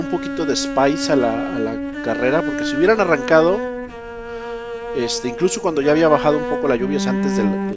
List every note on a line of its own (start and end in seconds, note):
0.00 1.93 C#4
1.93 2.90 D4
2.93 3.88 B3
3.88 5.81 A#3
5.81 6.78 B3
6.78 7.73 G3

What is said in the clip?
un poquito de spice a la, a la carrera, porque si hubieran arrancado, este, incluso cuando ya había bajado un poco la lluvia, antes de la, de